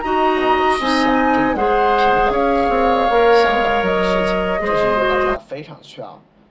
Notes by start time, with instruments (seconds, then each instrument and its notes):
0.00 bassoon D#4, clarinet F#4, oboe D#5, flute A#5
0.80 bassoon C4, clarinet D#4, flute G#5
1.55 bassoon G#3, clarinet G#4, oboe C5, flute F#5
2.29 bassoon C#4, oboe C#5, flute F5
2.69 bassoon C4
3.09 bassoon A#3, clarinet A#4
3.47 bassoon G#3
3.82 bassoon F#3, flute D#5
4.58 bassoon G#3, clarinet G#4, oboe C5
4.96 clarinet F#4